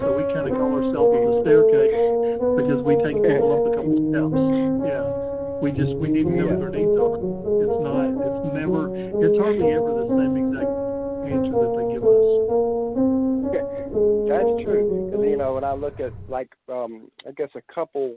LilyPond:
\new Staff \with { instrumentName = "tuba" } { \time 4/4 \tempo 4 = 125 cis'4 c'4 ais4 a4 | ais4 b4 ais8 gis8 ais4 | dis4 c'4 cis'2 | cis8 dis8 f8 fis8 gis8 ais8 fis8 gis8 |
ais8 c'8 cis'4 fis4 gis4 | ais4 c'4 cis'4. c'8 | ais4 a4 ais4 c'4 | cis'4 gis4 ais8 gis8 fis8 gis8 | }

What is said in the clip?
So we kind of call ourselves the staircase because we take people up a couple steps. Yeah, we just we need to know what their needs are. It's not. It's never. It's hardly ever the same exact answer that they give us. That's true because you know when I look at like um I guess a couple